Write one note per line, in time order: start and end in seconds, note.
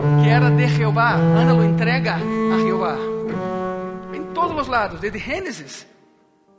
0.00 1.11 D3
1.11 2.19 E3
2.19 3.30 A3
3.31 4.42 F#3